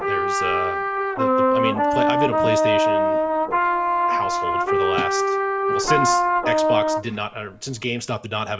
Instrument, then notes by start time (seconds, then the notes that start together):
trombone
0.00 G4
1.17 C4
1.76 D4
2.31 D#4
3.51 F4
4.66 G4
5.87 F4
6.43 D#4